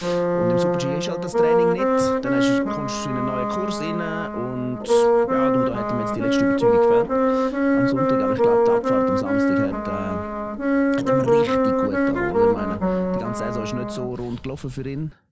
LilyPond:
\new Staff \with { instrumentName = "bassoon" } { \time 4/4 \tempo 4 = 136 f2. ais4 | c'4 cis'4 gis2~ | gis2. ais4 | c'4 gis4 cis'4 ais4 |
c'4 cis'4 c'4 ais4 | c'4 cis'4 gis2 | cis'4 c'8 ais8 c'4 cis'8 f'8 | ais8 gis8 fis4 gis2 | }